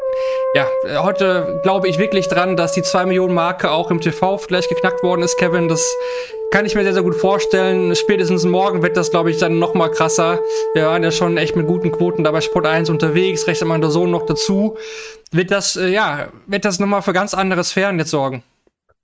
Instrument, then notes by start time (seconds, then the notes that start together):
horn
0.00 C5
0.92 C#5
3.61 A4
4.50 B4
6.29 A4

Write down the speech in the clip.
Ja, heute glaube ich wirklich dran, dass die 2 Millionen Marke auch im TV vielleicht geknackt worden ist, Kevin. Das kann ich mir sehr, sehr gut vorstellen. Spätestens morgen wird das, glaube ich, dann noch mal krasser. Wir waren ja schon echt mit guten Quoten da bei Sport 1 unterwegs, rechnet man der Sohn noch dazu. Wird das, äh, ja, wird das noch mal für ganz andere Sphären jetzt sorgen?